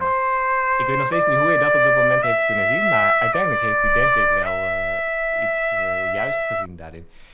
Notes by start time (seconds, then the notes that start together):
0.00 C5
1.11 D5
2.22 E5
3.33 D5
4.44 E5